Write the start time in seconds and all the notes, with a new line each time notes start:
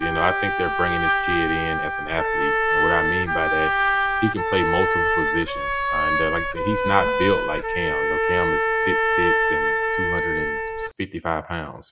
0.00 G4
2.17 A4
3.26 G4
4.36 A4
5.46 C#5
6.55 B4
7.62 A4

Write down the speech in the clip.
You know, I think they're bringing this kid in as an athlete, and what I mean by that, he can play multiple positions. Uh, and uh, like I said, he's not mm-hmm. built like Cam. You know, Cam is six six and two hundred and fifty five pounds.